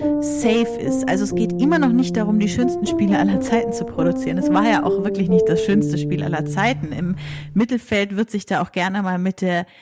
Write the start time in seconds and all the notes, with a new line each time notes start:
0.00 D4
0.42 A#3
0.84 C4
1.30 F3
2.61 F4
2.86 E4
3.08 D4
3.31 C4
3.49 A#3
3.97 C4
4.40 D4
4.84 G3
5.28 A3
5.70 D3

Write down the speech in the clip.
safe ist. Also es geht immer noch nicht darum, die schönsten Spiele aller Zeiten zu produzieren. Es war ja auch wirklich nicht das schönste Spiel aller Zeiten. Im Mittelfeld wird sich da auch gerne mal mit der